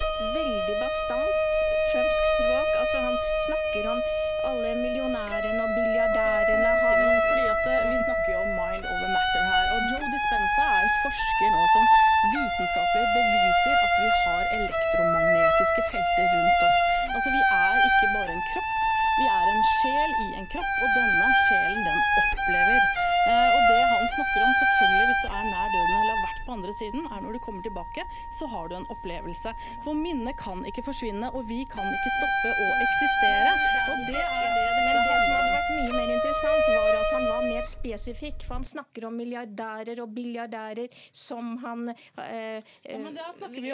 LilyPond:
\new Staff \with { instrumentName = "violin" } { \time 4/4 \tempo 4 = 51 dis''1~ | dis''8 e''2. fis''8~ | fis''8 gis''4 a''4 f''4.~ | f''8 e''4 f''4 g''4 a''8~ |
a''4. g''4 gis''8 g''8 f''8~ | f''8 g''4 a''4 ais''4.~ | ais''2. g''4~ | g''4 f''4. dis''4. | }